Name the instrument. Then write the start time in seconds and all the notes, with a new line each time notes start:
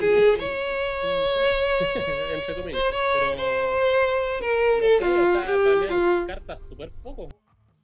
violin
0.00 G#4
0.39 C#5
2.73 C5
2.92 C#5
3.37 C5
4.41 A#4
4.80 A4
5.01 F4
5.46 G4
5.89 F4